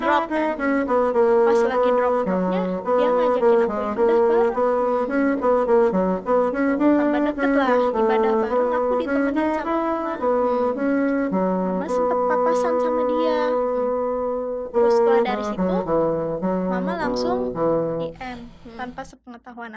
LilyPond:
\new Staff \with { instrumentName = "bassoon" } { \time 4/4 \tempo 4 = 106 e'8 dis'8 cis'8 b8 ais4 b4 | fis4 b4 ais8 gis8 ais4 | b4 cis'8 b8 ais8 fis8 b8 cis'8 | d'4 cis'8 b8 a4 b4 |
cis'8 dis'8 e'4 b4 cis'4 | fis4 b2.~ | b2 ais4 gis8 fis8 | e4 fis4 b,4 e4 | }